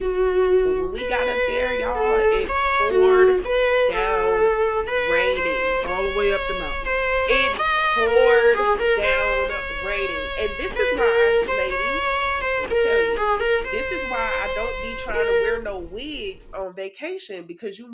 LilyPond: \new Staff \with { instrumentName = "viola" } { \time 4/4 \tempo 4 = 123 fis'2 b'2 | a'4 cis''4 fis'4 b'4 | a'2 b'4 c''4 | cis''2 c''4 cis''8 dis''8~ |
dis''8 ais'4 gis'8 ais'8 c''4 cis''8~ | cis''2 b'8 ais'4 c''8 | cis''4. c''8 ais'4 gis'8 ais'8 | c''2. ais'4 | }